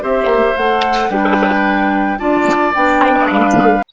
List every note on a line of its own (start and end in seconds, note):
0.00 0.25 C4
0.00 0.55 G4
0.00 1.09 C5
0.00 0.57 E5
0.25 0.52 A#3
0.56 1.09 A3
0.56 1.10 A4
0.56 1.10 F#5
1.09 2.18 G3
1.09 2.18 D4
1.09 2.18 B4
1.09 2.18 G5
2.18 2.74 D4
2.18 2.73 F4
2.18 3.28 D5
2.18 2.73 A5
2.74 3.30 B3
2.74 3.83 D4
2.74 3.29 G5
3.29 3.83 G3
3.29 3.83 B4
3.29 3.83 F5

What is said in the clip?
it again. I ranted.